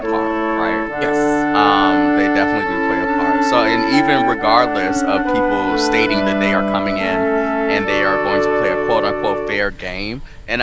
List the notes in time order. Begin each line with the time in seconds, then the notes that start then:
0.00 A3 E4 A4 C#5
0.87 D3 D4 F#5
1.74 D4
2.59 C#4 A5
2.67 E4
3.05 D4
3.51 E4
3.91 G5
4.36 D4 F#5
4.81 C#4
5.24 B3 B4
5.66 A3
6.07 G3 E5
6.97 A3 C#4 A4
7.84 D3 F#4 D5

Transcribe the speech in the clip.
part. Right? Yes. Um, they definitely do play a part. So, and even regardless of people stating that they are coming in and they are going to play a quote unquote fair game, and